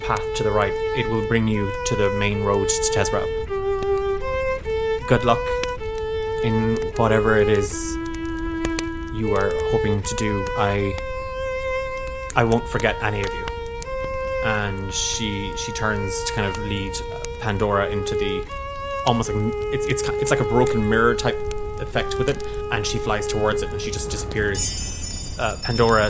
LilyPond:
\new Staff \with { instrumentName = "violin" } { \time 4/4 \tempo 4 = 78 a'2 b'4 a'4~ | a'8 g'4 c''8 a'8 b'4 a'8~ | a'4 gis'4 e'2 | a'4 b'4 c''2 |
ais'2 c''4 ais'4~ | ais'2. gis'4 | cis''4 gis'2.~ | gis'8 g'8 gis'2. | }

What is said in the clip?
path to the right, it will bring you to the main road to Tezrab. Good luck in whatever it is you are hoping to do. I I won't forget any of you. And she she turns to kind of lead uh, Pandora into the almost like it's it's it's like a broken mirror type effect with it, and she flies towards it and she just disappears. Uh, Pandora,